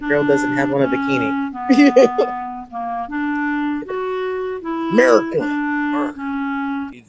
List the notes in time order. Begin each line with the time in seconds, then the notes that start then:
0.00 D4
0.78 C#4
1.51 B3
2.70 A#3
3.08 D4
3.85 F#4
4.61 E4
5.36 D4
6.14 C#4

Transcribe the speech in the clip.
girl doesn't have on a bikini. America. America. He's